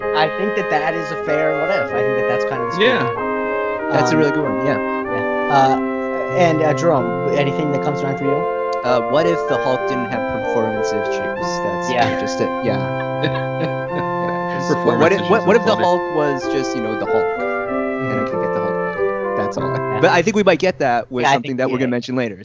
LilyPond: <<
  \new Staff \with { instrumentName = "trumpet" } { \time 4/4 \tempo 4 = 95 dis''2 f''4 dis''4 | cis''4 c''4 ais'4 c''4 | d''4 e''2 f''4~ | f''2. g''4~ |
g''2 a''4 g''4~ | g''2 a''2~ | a''2 g''4 f''4 | e''4 d''2 c''4 | }
  \new Staff \with { instrumentName = "horn" } { \time 4/4 c''2 cis''4 c''4 | ais'4 gis'4 g'2~ | g'2. a'4~ | a'4 c''4 d''2 |
c''1~ | c''1~ | c''2.~ c''8 d''8~ | d''8 c''4. b'4 g'4 | }
  \new Staff \with { instrumentName = "trombone" } { \time 4/4 gis'1 | f'4 dis'2. | d'4 c'2.~ | c'4 f'2. |
e'8 d'8 e'4 f'2 | e'2 f'2~ | f'2 g'4 a'8 g'8~ | g'4 a'4 g'8 f'8 e'4 | }
  \new Staff \with { instrumentName = "tuba" } { \time 4/4 gis2 cis'4 gis4 | ais4 c'8 cis'8 dis'4 c'4 | b4 c'4 c4 f4~ | f4 a4 ais8 a8 ais8 g8 |
c'8 ais8 a8 g8 f4 c'4 | c2 f2~ | f4 f'4 e'4 a8 b8 | c'4 f4 g4 c4 | }
>>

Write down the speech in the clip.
I think that that is a fair what if. I think that that's kind of the spirit. Yeah. That's a Um, really good one. Yeah. Uh, and uh, Jerome, anything that comes to mind for you? Uh, what if the Hulk didn't have performative juice? That's Yeah. just it. Yeah. yeah. Just, what, Performance what if, issues what if the funny. Hulk was just you know the Hulk, and I Mhm. could get the Hulk back? That's all. I, Yeah. But I think we might get that with Yeah, something that we're gonna mention later.